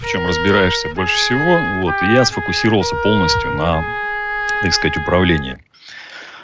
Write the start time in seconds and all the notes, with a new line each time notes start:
0.02 A#4
0.95 G#4
1.85 G4
2.31 G#4
2.79 A#4
3.71 G#4